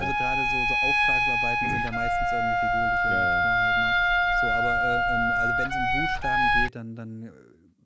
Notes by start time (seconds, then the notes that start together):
0.00 G#5
1.92 F5
5.69 F#5
6.22 G#5